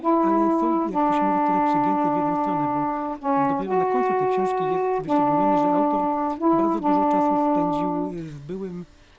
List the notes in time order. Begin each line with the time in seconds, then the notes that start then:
0.00 E4
0.90 D4
3.19 C#4
3.65 F#4
5.04 D4
6.37 E4
6.79 D4